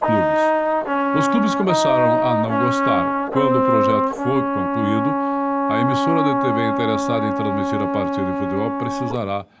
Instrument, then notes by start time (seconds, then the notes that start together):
trombone
0.02 D#4
0.85 C#4
1.67 D#4
2.48 C#4
3.33 C4
4.15 C#4